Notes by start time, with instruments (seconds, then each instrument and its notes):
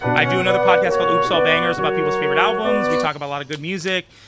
0.00 tuba B2, trombone D4, horn B4, trumpet F#5
0.22 trombone C#4, horn C#5
0.43 trombone B3, tuba B3, horn D5
0.84 tuba A#3, trombone F#4, horn C#5
0.91 trumpet C#5
1.31 tuba B3, horn B4, trumpet D5
1.76 tuba F#3, horn A#4, trumpet C#5
2.63 tuba B3, horn B4, trumpet D5